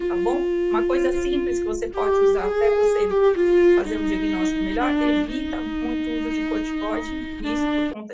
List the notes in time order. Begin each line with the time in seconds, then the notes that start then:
0.00 F4
1.93 G4
2.39 G#4
3.10 G4
3.35 F4
3.85 D#4
4.79 D4
5.28 D#4
7.43 D4